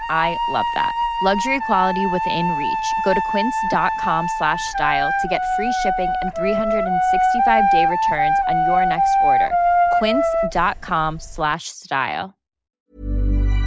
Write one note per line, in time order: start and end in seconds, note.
0.00 1.58 A#5
1.58 4.73 A5
4.73 5.25 G5
5.25 6.30 F#5
6.33 6.85 E5
6.85 7.38 F#5
7.38 7.89 G5
7.89 8.15 A5
8.17 8.42 G5
8.42 8.95 F#5
8.96 9.48 G5
9.49 10.00 F5
10.00 10.52 E5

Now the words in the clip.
I love that. Luxury quality within reach. Go to quince.com slash style to get free shipping and 365 day returns on your next order. Quince.com slash style.